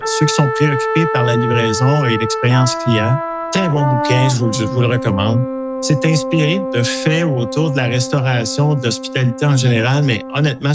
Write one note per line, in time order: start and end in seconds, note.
0.01 2.50 A4
2.50 3.75 E4
3.76 4.36 D4
4.36 10.61 C4